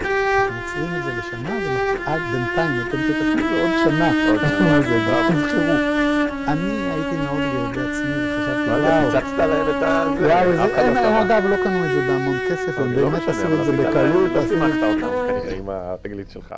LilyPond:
\new Staff \with { instrumentName = "cello" } { \time 4/4 \tempo 4 = 124 g'4 f'2 g'4 | f'2 dis'4 e'4 | dis'4 d'4 e'4 d'4~ | d'4 cis'2. |
d'2. cis'4~ | cis'4 fis'2.~ | fis'2. e'4~ | e'2 dis'4 b4 | }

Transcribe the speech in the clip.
אוקיי. אנחנו עוצרים את זה לשנה, ועד בינתיים אתם תתקנו, ועוד שנה. עוד וואו, מה זה, זה. תבחרו. אני הייתי מאוד גאה בעצמי וחשבתי, מה וואו, זה, פיצצת להם את הזה? וואו, אף איזה, אחד לא הם. אגב, לא קנו את זה בהמון כסף, הם אוקיי, לא באמת עשו את זה בקלות. לא שימחת אותם כנראה עם התגלית שלך.